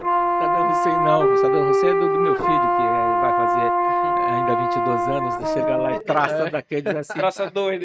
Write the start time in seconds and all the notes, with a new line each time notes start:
0.00 F4
1.19 G4
2.42 F4
5.41 D#4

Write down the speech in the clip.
Saddam Hussein não, Saddam Hussein é do, do meu filho, que é, vai fazer ainda 22 anos, de chegar lá e traça daqueles assim, Traça doido.